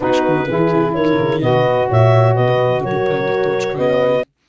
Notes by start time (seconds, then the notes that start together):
0.00 B3 D#4 F#4 B4
0.48 E3 E4 G#4
0.93 D#3 A#4 C#5
1.18 C#3
1.40 B2 F#4 B4 D#5
1.88 A#2 C#5 E5
2.35 B2 B4 D#5
2.83 F#3 A#4 C#5
3.77 B3 B4 D#5